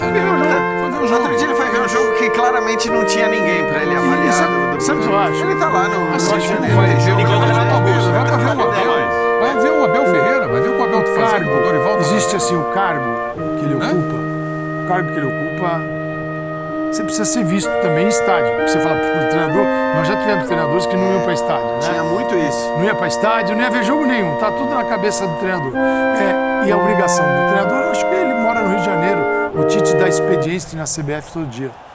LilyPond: <<
  \new Staff \with { instrumentName = "trumpet" } { \time 4/4 \tempo 4 = 63 c''4 d''2 dis''4 | d''4 c''2 ais'4~ | ais'4 d''4 f''4 dis''4~ | dis''4 d''4 dis''2~ |
dis''2~ dis''8 f''4 g''8~ | g''8 a''4 ais''2~ ais''8~ | ais''2. g''4 | a''8 g''8 f''2 dis''4 | }
  \new Staff \with { instrumentName = "horn" } { \time 4/4 a'4 ais'2.~ | ais'2 a'4 f'4~ | f'4 ais'4 c''4 ais'4 | c''4 ais'2.~ |
ais'2~ ais'8 d''4 dis''8~ | dis''4. d''2~ d''8~ | d''2. c''4~ | c''2 ais'8 gis'8 g'4 | }
  \new Staff \with { instrumentName = "trombone" } { \time 4/4 f'2. dis'4 | f'4 g'4 f'8 dis'8 d'4~ | d'4 f'2 g'4 | f'2 g'2~ |
g'2~ g'8 ais'4.~ | ais'8 c''4 f'2~ f'8~ | f'2. e'4 | f'4 dis'4 d'4 ais4 | }
  \new Staff \with { instrumentName = "tuba" } { \time 4/4 f4 ais4 a4 g4 | f4 dis4 f4 ais,4~ | ais,4 ais4 a4 g4 | a4 ais4 dis2~ |
dis4. dis'4 ais4 dis'8~ | dis'8 c'4 ais2~ ais8~ | ais2. c'4 | f4 gis4 ais4 dis4 | }
>>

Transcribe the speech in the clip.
Fui ver o jogo. Foi ver o jogo. Outro dia ele foi ver um jogo que claramente não tinha ninguém para ele avaliar. e sabe- do, do sabe o que eu acho? Ele tá lá no, no Assim Rio de como Janeiro. vai ver jogo o Renato Augusto, vai para ver o Abel. Vai ver o Abel Ferreira, vai ver o que o Abel está fazendo, o que Dorival está existe assim o cargo que ele ocupa, o cargo que ele ocupa, você precisa ser visto também em estádio. Porque você fala, pô, o treinador, nós já tivemos treinadores que não iam para estádio, né? Tinha muito isso. Não ia para estádio, não ia ver jogo nenhum, tá tudo na cabeça do treinador. É, e a obrigação do treinador, eu acho que ele mora no Rio de Janeiro, o Tite dá expediente na CBF todo dia.